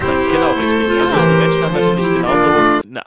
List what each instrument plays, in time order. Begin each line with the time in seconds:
0.00 double bass C4, clarinet E4, violin G4, oboe C5
0.29 double bass B3
0.55 double bass A3, violin A4
0.86 clarinet F4
1.11 double bass E3, clarinet G4, violin A#4
1.69 double bass F3, clarinet F4, violin A4
1.97 clarinet E4, violin G4
2.24 double bass A#3, clarinet D4, violin F4, oboe D5
2.53 double bass A3